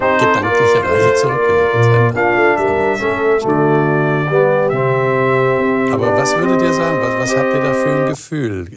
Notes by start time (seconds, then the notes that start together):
0.00 C4 D#4 G4 C5
0.19 A4
0.42 A#3 F4 A#4 D5
0.82 A3 C5
1.28 A#3 A#4 D5
1.73 A#2
2.14 A#3 D4 F4 F5
2.35 A3
2.56 G3 A#4 E5
2.98 A3 C#4 A4
3.39 D3 A3 F#4
3.47 D5
4.28 G3 B3 G4
4.69 C3 C4 E5
5.59 C4
5.98 B3 D4 D5
6.40 C4 D#5
7.28 G4 C5